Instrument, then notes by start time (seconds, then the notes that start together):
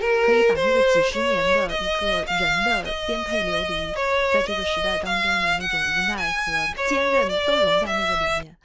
violin
0.00 A#4
0.55 C5
1.12 C#5
1.68 D#5
2.26 F5
2.84 D#5
3.95 C#5
4.46 D#5
5.05 F5
5.60 F#5
6.17 G#5
6.76 C#5
7.29 D5
7.86 E5